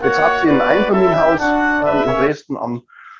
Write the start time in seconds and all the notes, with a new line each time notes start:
0.00 A#3 F#4 C#5 F#5
0.46 B3 B4 D5
0.91 C#4 E4 A4 E5
1.17 G4
1.37 D4 F#4 F#5
1.84 G#3 B4 E5
2.06 A#3 C#4 C#5